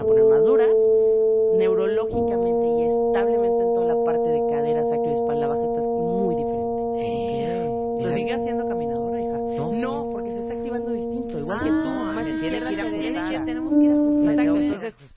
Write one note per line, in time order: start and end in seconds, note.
0.00 2.11 A3
2.12 11.59 A#3
11.60 13.68 D#4
13.68 14.73 D4